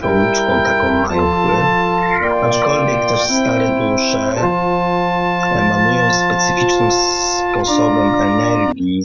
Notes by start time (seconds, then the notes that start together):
0.00 G3 E4 A#4 G5
1.08 F3 F4 A4 A5
2.20 A#3 D5 G5
3.27 C4 E4 C5
4.35 F3 F4 A5
6.56 F4
7.65 D4 D5 A#5